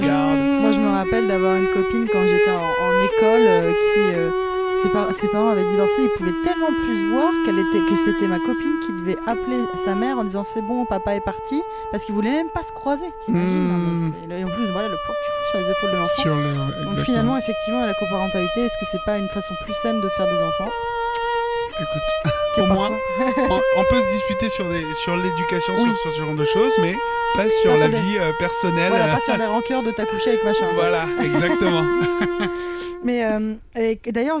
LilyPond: \new Staff \with { instrumentName = "violin" } { \time 4/4 \tempo 4 = 58 cis'4 fis'4 gis'8 b'8 a'8 gis'8 | fis'4 gis'4 e'2~ | e'4 fis'4 a'2~ | a'2 d''2 |
dis''2. d''4 | ais'4 dis''8 d''8 c''2 | ais'4. a'8 ais'8 a'8 ais'4~ | ais'4 a'4 f'2 | }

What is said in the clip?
je-. Moi, je me rappelle d'avoir une copine quand j'étais en, en école euh, qui. Ses, par- ses parents avaient divorcé, ils pouvaient tellement plus voir qu'elle était, que c'était ma copine qui devait appeler sa mère en disant c'est bon, papa est parti, parce qu'ils voulaient même pas se croiser. T'imagines Mmh. Et en plus, voilà le poids que tu fous sur les épaules de l'enfant. le Donc finalement, effectivement, la coparentalité, est-ce que c'est pas une façon plus saine de faire des enfants? Écoute Au moins, on, on peut se disputer sur des sur l'éducation Oui. sur, sur ce genre de choses mais pas sur Pas la sur des- vie euh, personnelle Voilà, pas sur des rancœurs de t'accoucher avec machin. quoi. voilà exactement Mais euh, d'ailleurs,